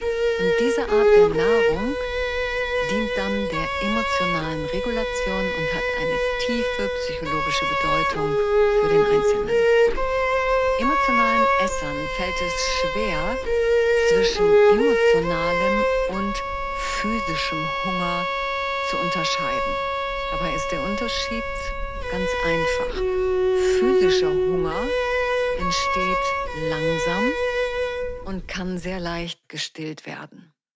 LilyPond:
\new Staff \with { instrumentName = "viola" } { \time 4/4 \tempo 4 = 68 ais'4 gis'8 ais'8 b'2 | cis''4 b'2.~ | b'16 cis''4 gis'4. ais'8 c''8.~ | c''16 cis''4 c''2 ais'8.~ |
ais'16 gis'8 ais'8 c''4 cis''4.~ cis''16~ | cis''1~ | cis''4 b'4 fis'2 | b'4 cis''4 b'2 | }